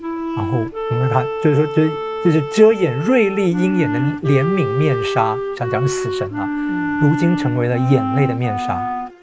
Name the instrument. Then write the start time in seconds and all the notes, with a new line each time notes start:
clarinet
0.00 E4
0.71 A4
3.50 D4
4.21 G4
5.58 F#4
6.30 D4
7.69 C4
8.38 B3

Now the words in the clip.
然后我们看，就是说，就是。就是遮掩锐利鹰眼的怜悯面纱，想讲死神啊，如今成为了眼泪的面纱。